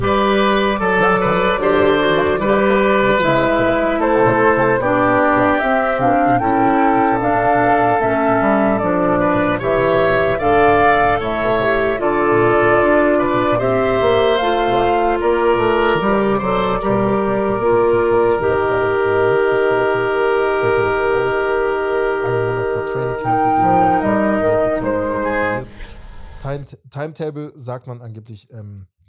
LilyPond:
<<
  \new Staff \with { instrumentName = "flute" } { \time 4/4 \tempo 4 = 75 d''1 | e''4 c''4 d''4 e''8 f''8 | g''4 f''4 e''4 d''4 | e''4 f''4 e''4 d''4~ |
d''4 e''4 f''4 d''4~ | d''2. dis''4~ | dis''1~ | dis''4 g''4 dis''4 c''4 | }
  \new Staff \with { instrumentName = "oboe" } { \time 4/4 b'4 a'8 b'8 c''4 b'4~ | b'4 a'4 g'2 | a'2.~ a'8 b'8 | cis''4 d''4 cis''4 a'4~ |
a'8 b'8 c''2 ais'4~ | ais'8 c''8 ais'2.~ | ais'1~ | ais'2.~ ais'8 gis'8 | }
  \new Staff \with { instrumentName = "clarinet" } { \time 4/4 g'4 a'4 g'8 fis'8 g'4 | e'2 d'4 c'8 d'8 | e'4 d'4 cis'4 d'4 | g'4 a'4. g'8 f'4~ |
f'4 g'4 f'2 | g'8 a'8 g'4 f'4 g'4~ | g'1~ | g'4 dis'2. | }
  \new Staff \with { instrumentName = "bassoon" } { \time 4/4 g4 fis4 d4 g4 | gis4 a4 b4 c'4 | cis'4 d'4 a8 g8 f4 | e4 d4 a,4 d4 |
d'4 c'8 ais8 a4 ais8 a8 | g8 fis8 g4 ais4 dis4~ | dis1~ | dis4. f8 g8 dis8 gis4 | }
>>